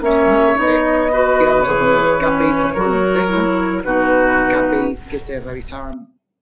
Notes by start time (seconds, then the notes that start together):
0.00 A#3 C#4 C#5 E5
0.54 B3 D#4 D#5
1.12 F#4 B4
1.62 E3 G#4 C#5
2.19 C#4
2.74 F#3 F#4 A#4
3.27 E4
3.83 B2 D#4 F#4 B4